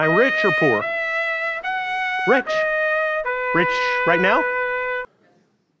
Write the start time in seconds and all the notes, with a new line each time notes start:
0.01 D#5
0.80 E5
1.63 F#5
2.46 D#5
3.24 B4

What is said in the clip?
I rich or poor? Rich. Rich right now?